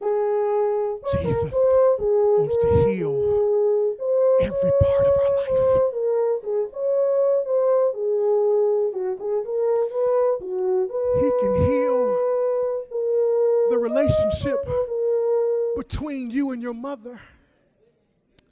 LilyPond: \new Staff \with { instrumentName = "horn" } { \time 4/4 \tempo 4 = 121 gis'2 cis''8 ais'8 c''4 | gis'4 ais'4 gis'2 | c''4 cis''2 c''4 | ais'4 gis'8 cis''4. c''4 |
gis'2 fis'8 gis'8 ais'4 | b'4 fis'4 b'2~ | b'2 ais'2 | dis''4 cis''8 b'8 ais'2 | }